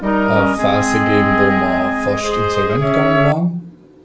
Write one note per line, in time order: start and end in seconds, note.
0.00 0.56 G3
0.00 0.28 D#4
0.00 0.57 A#4
0.00 2.79 D#5
0.30 0.57 C#4
0.56 2.78 G#3
0.56 2.21 C4
0.56 2.23 G#4
2.21 3.32 G#4
2.21 2.79 C5
2.78 3.32 C#4
2.78 3.32 C#5
2.78 3.32 E5